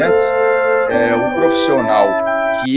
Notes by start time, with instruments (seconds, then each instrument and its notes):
0.00 tuba A3, trombone A4, horn C5, trumpet F5
0.90 tuba B3, trombone D4, horn D5, trumpet G5
1.32 tuba E4, trombone G4, horn B4
1.77 tuba C#4, trombone E4, horn E5, trumpet A5
2.25 trumpet G5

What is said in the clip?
antes, é, o profissional que